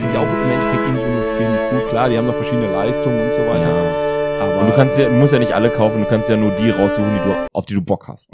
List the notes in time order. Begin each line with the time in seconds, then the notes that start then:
0.00 G#3 E4 B4 E5
0.93 A3 A4 C#5
1.86 D3 F#4 D5
6.58 D4
7.00 C4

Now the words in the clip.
sind ja auch im Endeffekt irgendwo nur Skins. Gut, klar, die haben noch verschiedene Leistungen und so weiter, ja. Aber Und du kannst ja, du musst ja nicht alle kaufen, du kannst ja nur die raussuchen, die du, auf die du Bock hast.